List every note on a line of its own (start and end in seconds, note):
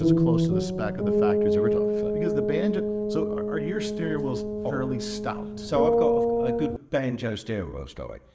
0.00 0.49 E3
0.49 0.99 F#3
0.99 5.74 G#3
5.75 6.75 A#3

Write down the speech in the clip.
as close to the spec of the factory's original. Because the banjo, so are, are your steering wheels fairly stout? So I've got a, a good banjo steering wheel story.